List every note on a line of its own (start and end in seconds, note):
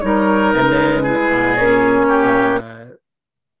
0.00 0.54 G3
0.00 1.04 D#4
0.00 1.02 A#4
0.00 0.52 C#5
0.53 1.58 G#3
0.53 1.55 B4
1.02 1.56 E4
1.02 2.06 G#4
1.55 2.61 A#3
1.55 2.58 C#5
1.61 2.61 C#4
2.08 2.59 G4